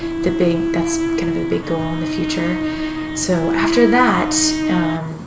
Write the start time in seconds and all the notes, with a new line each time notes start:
0.00 E4
1.62 D#4
3.31 E4
4.14 D#4